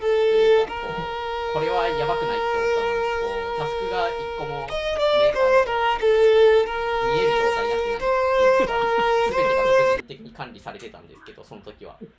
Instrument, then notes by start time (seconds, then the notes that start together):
violin
0.00 A4
0.68 A#4
4.68 D#5
4.98 D5
5.34 C5
5.65 A#4
6.01 A4
6.66 A#4
8.00 C5
8.67 A#4
9.31 C5